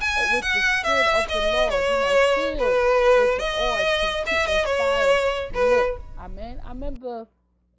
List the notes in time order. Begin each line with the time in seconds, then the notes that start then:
0.00 G#5
0.42 F#5
0.83 E5
1.29 D#5
1.69 C#5
2.58 B4
3.38 D#5
4.26 E5
4.46 D#5
4.65 C#5
5.54 B4